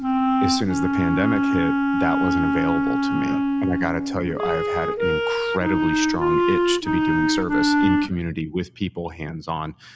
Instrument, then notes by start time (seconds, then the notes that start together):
clarinet
0.00 C4
0.66 C#4
4.35 G#4
4.97 A#4
5.60 D#4
6.17 F4
6.82 D#4
7.46 D4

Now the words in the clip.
as soon as the pandemic hit, that wasn't available to me. Yeah. And I got to tell you, I have had an incredibly strong itch to be doing service in community with people hands on.